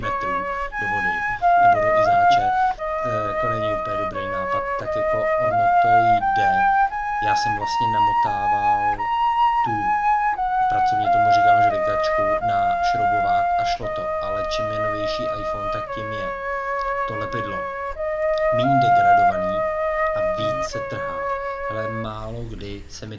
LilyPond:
\new Staff \with { instrumentName = "flute" } { \time 4/4 \tempo 4 = 87 cis''4 gis''4 f''8 dis''8 f''8 fis''8 | dis''2 cis''4 dis''4 | f''4 g''4 gis''4 ais''4 | gis''4 ais''4 gis''4 fis''4 |
f''4 dis''4 f''2 | dis''2. cis''4~ | cis''2 dis''4 f''4 | dis''2 cis''2 | }